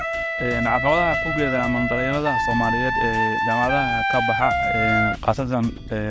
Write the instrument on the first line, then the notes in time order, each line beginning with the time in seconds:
trumpet
0.00 E5
2.24 A5
3.69 G5
4.41 F5